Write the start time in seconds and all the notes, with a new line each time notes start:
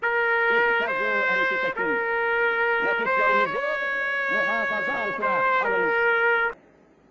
0.02 A#4
0.87 C5
1.75 A#4
3.05 C5
3.45 C#5
5.21 C5
5.64 A#4